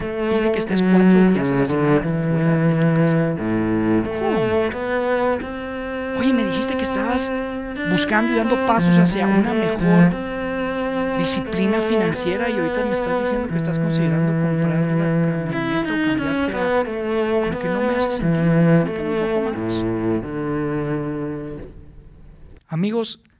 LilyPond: \new Staff \with { instrumentName = "cello" } { \time 4/4 \tempo 4 = 89 a4 fis4 cis8 d8 e4~ | e4 a,4 a4 b4 | c'2.~ c'8 d'8 | e'8 c'8 f8 g8 a8 f8 c'4~ |
c'4 a4 b2 | e2. e'8 dis'8 | cis'8 b8 a4 b4 e4 | a4 a,4 d2 | }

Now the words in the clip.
pide que estés cuatro días a la semana fuera de tu casa. ¿Cómo? Oye, me dijiste que estabas buscando y dando pasos hacia una mejor disciplina financiera y ahorita me estás diciendo que estás considerando comprar la camioneta o cambiarte a... Como que no me hace sentido. Cuéntame un poco más. Amigos,